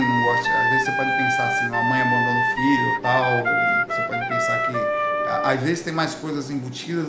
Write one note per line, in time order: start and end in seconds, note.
0.00 0.43 A#5
0.44 0.85 A5
0.85 1.71 G5
1.72 2.56 A5
2.56 2.99 A#5
3.03 3.21 A5
3.21 3.43 G5
3.44 3.88 F5
3.89 4.10 E5
4.11 4.20 F5
4.20 4.29 G5
4.29 4.73 E5
4.73 5.59 D5